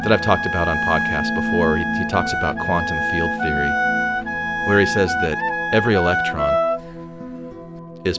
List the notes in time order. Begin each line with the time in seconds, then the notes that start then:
0.00 G#5
2.11 F#5
2.55 G#5
3.38 F#5
4.24 G#5
5.06 F#5
5.30 G#5
5.40 A5
5.49 G#5
5.92 F#5
6.36 E5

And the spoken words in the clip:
that I've talked about on podcasts before. He, he talks about quantum field theory, where he says that every electron is